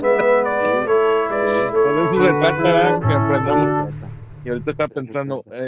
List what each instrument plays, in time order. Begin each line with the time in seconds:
0.00 tuba G#3, trombone B3, horn B4, trumpet E5
0.44 trumpet D5
0.85 tuba A3, trombone E4, horn A4, trumpet C#5
1.29 tuba G#3, horn B4, trumpet D5
1.71 tuba A3, horn A4, trumpet C#5
2.15 tuba D3, trombone F#4, trumpet B4
2.56 tuba E3, trombone E4, horn G#4
2.80 trombone D4
3.01 tuba A2, trombone C#4, horn E4, trumpet A4
3.44 tuba D3, trombone D4, horn F#4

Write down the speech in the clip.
Sí, sí. Pues de eso se trata, ¿verdad? Que aprendamos. Y ahorita estaba pensando,